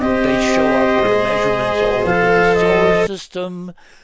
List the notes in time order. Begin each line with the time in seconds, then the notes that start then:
0.00 C4 G4 C5 D#5
1.00 G#3 G#4
2.04 F3 A4 F5
2.54 D#5